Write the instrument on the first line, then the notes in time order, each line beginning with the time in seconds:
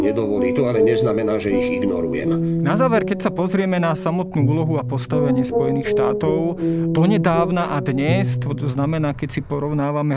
tuba
0.00 C#4
0.36 B3
0.72 A3
1.50 B3
2.22 E3
2.93 F#3
4.38 B2
5.11 B3
5.51 A#3
5.84 G#3
6.24 F#3
6.58 E3
7.32 F#3
8.07 B2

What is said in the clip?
nedovolí. To ale neznamená, že ich ignorujem. Na záver, keď sa pozrieme na samotnú úlohu a postavenie Spojených štátov, to nedávna a dnes, to znamená, keď si porovnávame